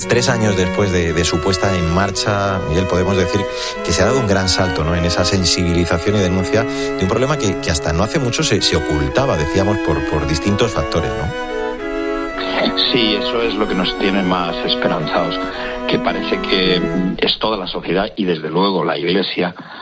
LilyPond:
<<
  \new Staff \with { instrumentName = "violin" } { \time 4/4 \tempo 4 = 112 cis''2 e''2 | dis''2. e''4 | fis''4 dis''4 e''2~ | e''1 |
fis''4 gis''2. | fis''2 e''2 | dis''4 fis''2 dis''4 | e''4 dis''4 e''2 | }
  \new Staff \with { instrumentName = "violin" } { \time 4/4 ais'2 cis''2 | b'1 | ais'4 gis'2.~ | gis'1 |
b'2. cis''4~ | cis''4 b'8 a'8 gis'4 fis'4~ | fis'1~ | fis'2 e'8 fis'8 gis'4 | }
  \new Staff \with { instrumentName = "viola" } { \time 4/4 fis'1~ | fis'2. gis'4 | cis'4 dis'4 cis'2~ | cis'1 |
fis'4 e'2.~ | e'4 dis'4 e'4 cis'4 | b4 cis'8 b8 cis'4 b4 | cis'4 b2 e'4 | }
  \new Staff \with { instrumentName = "cello" } { \time 4/4 fis2 ais,2 | b,2 b8 ais8 gis4 | ais4 c'4 cis'2 | cis2. cis'4 |
dis'4 e'4. dis'8 cis'8 b8 | a4 b4 cis'4 ais4 | b4 ais2 b4 | ais4 b4 gis4 e4 | }
>>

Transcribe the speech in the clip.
Tres años después de, de, su puesta en marcha, Miguel, podemos decir que se ha dado un gran salto ¿no? en esa sensibilización y denuncia de un problema que, que hasta no hace mucho se, se ocultaba, decíamos, por, por distintos factores, ¿no? Sí, eso es lo que nos tiene más esperanzados, que parece que es toda la sociedad y desde luego la Iglesia